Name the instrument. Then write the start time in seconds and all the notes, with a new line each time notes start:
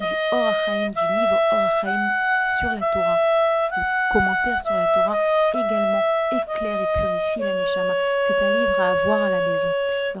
clarinet
0.00 D#5
0.95 E5
1.84 F#5
2.79 E5
3.70 F#5
4.64 E5
5.09 D#5
5.53 E5
6.46 D#5
7.38 C#5